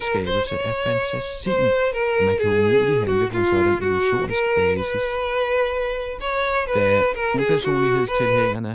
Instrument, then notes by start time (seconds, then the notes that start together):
violin
0.00 A#4
0.25 C5
0.47 C#5
1.45 C5
1.92 A#4
2.39 G#4
3.06 F#4
3.33 F4
3.80 F#4
4.29 A#4
4.76 B4
6.20 C#5
6.66 B4
7.15 A#4
7.38 G#4
7.63 F#4
8.07 B4